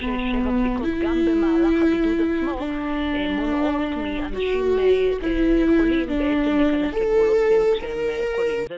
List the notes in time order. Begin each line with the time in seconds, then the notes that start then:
0.00 B3
0.83 E4
2.58 D4
4.32 F#4
5.21 E4
6.08 D4
6.92 A4
7.80 A#4